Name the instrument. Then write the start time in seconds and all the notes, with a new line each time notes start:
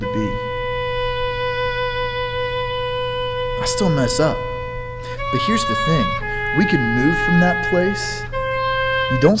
oboe
0.01 B4
5.17 C#5
6.20 G#4
8.32 C5